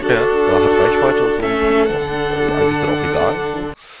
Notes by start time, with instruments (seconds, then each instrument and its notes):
0.00 viola D4, cello D4, violin F#4 A4
1.40 cello A3, viola C#4, violin A4 E5
1.85 cello D3, viola D4, violin F#5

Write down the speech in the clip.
Ja. Äh, hat Reichweite und so, ist auch äh, eigentlich dann auch egal, so.